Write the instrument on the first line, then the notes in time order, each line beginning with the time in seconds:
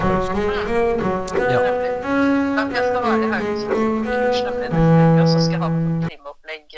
double bass
0.00 F#3
0.34 G#3
0.66 A#3
1.01 F#3
1.38 B3
2.03 C#4
2.70 B3
3.03 A3
3.37 G#3
3.73 A3
4.04 B3
4.71 E3